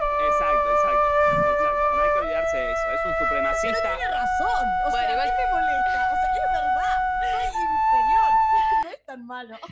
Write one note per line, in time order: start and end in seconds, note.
0.00 2.21 D5
2.21 3.97 E5
3.98 7.51 F#5
7.52 8.83 A5